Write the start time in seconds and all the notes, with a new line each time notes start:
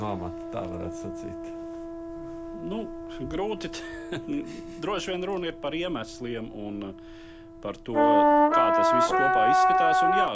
0.00 E4
7.94 D4
8.51 E4
9.11 F#4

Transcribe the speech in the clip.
no amata. Tā varētu sacīt. Nu, grūti. Droši vien runa ir par iemesliem un par to, kā tas viss kopā izskatās, un jā,